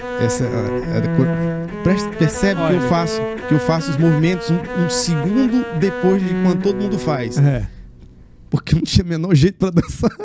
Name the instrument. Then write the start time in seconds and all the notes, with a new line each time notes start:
cello
0.00 B3
0.40 B2
0.83 E3
1.71 G#3
2.13 A3
2.33 B3
2.53 C#4
2.73 B3
2.94 A3
3.40 B3
3.78 C#4
4.01 B3
4.22 A#3
4.65 B3
5.06 A#3
5.28 G#3
5.49 A#3
5.83 B3
6.20 F#3
6.64 B2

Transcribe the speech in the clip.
Essa é, é Presta- percebe Olha que eu ele faço que eu faço os movimentos um, um segundo depois de quando todo mundo faz. É. Porque não tinha o menor jeito pra dançar.